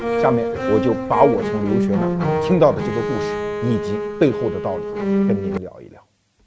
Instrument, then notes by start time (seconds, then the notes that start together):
double bass
0.00 A#3
0.56 C4
1.11 A#3
1.40 G#3
1.66 G3
1.94 F3
2.23 D#3
2.79 G#3
5.00 G3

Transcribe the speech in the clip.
下面我就把我从留学那儿听到的这个故事以及背后的道理跟您聊一聊。